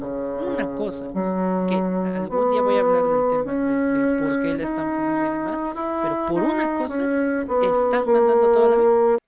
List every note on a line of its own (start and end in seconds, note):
0.00 1.13 C#3
1.13 2.29 F#3
2.29 3.44 B3
3.44 4.59 C#4
4.61 5.75 D#4
5.75 6.33 E4
6.34 6.88 D#4
6.88 7.45 C#4
7.48 8.05 B3
8.05 9.18 A#3